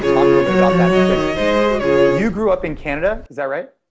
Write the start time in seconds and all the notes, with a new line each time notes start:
0.00 C#3 F4 G#4 C#5
0.46 F#3 F#4 C#5
0.71 F3
0.89 F#3 D#5
1.13 D#3
1.35 G#3 D#4 C5
1.61 G#4
1.70 F#4
1.79 C#3 F4 G#4 C#5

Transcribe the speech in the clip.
to talk a little bit about that because you grew up in Canada, is that right?